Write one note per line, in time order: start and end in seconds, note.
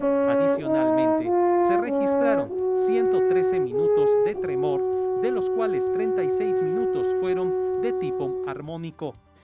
0.00 0.60 C#4
0.61 1.23 D#4
1.23 1.84 F4
1.84 2.46 C#4
2.49 3.70 F#4
3.70 4.32 G#4
4.34 8.65 F#4